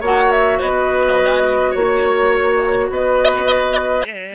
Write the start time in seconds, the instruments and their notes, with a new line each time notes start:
0.00 bassoon A#3, clarinet F#4, oboe C#5, flute F#5
0.31 flute E5
0.60 bassoon B3, oboe B4, flute D#5
1.70 bassoon A#3, oboe C#5, flute C#5
2.89 bassoon B3, oboe B4, flute D#5